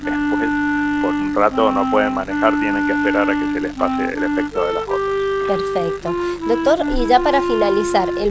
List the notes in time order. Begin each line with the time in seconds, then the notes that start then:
0.00 D4
1.49 C4
2.26 D4
3.74 C4
4.12 D4
4.51 A4
4.87 G4
6.02 F4
6.37 E4
6.77 D4
6.95 E4
7.14 F4